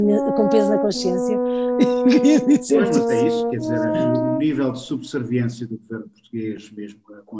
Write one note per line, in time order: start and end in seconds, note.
0.00 0.90 C#4
0.93 2.70 B3
2.70 3.56 A#3
3.56 4.45 D#4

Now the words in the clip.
com peso na consciência. pois, mas é isso, quer dizer, o nível de subserviência do governo português, mesmo com